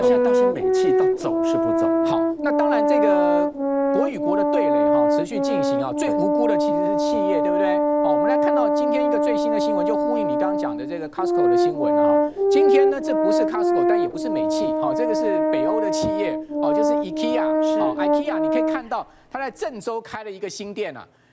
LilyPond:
\new Staff \with { instrumentName = "horn" } { \time 4/4 \tempo 4 = 102 b4 fis'4 e'2 | d'2 cis'4 d'4~ | d'4 cis'4 d'2~ | d'1~ |
d'2. f'4 | d'4 g'4 dis'4 f'4 | dis'1 | d'4 dis'4. d'8 dis'4 | }